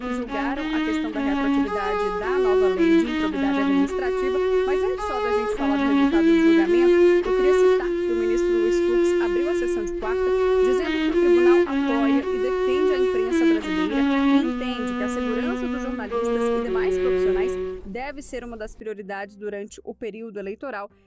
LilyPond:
\new Staff \with { instrumentName = "viola" } { \time 4/4 \tempo 4 = 108 b8 cis'8 dis'4 cis'4 gis'4 | fis'4 e'8 dis'8 cis'4 fis'4~ | fis'4 gis'4 cis'4 e'4 | f'4 fis'4 f'2~ |
f'2 fis'4. dis'8 | f'4 cis'4 fis'2 | e'8 dis'8 cis'4 b2~ | b4 ais4 fis2 | }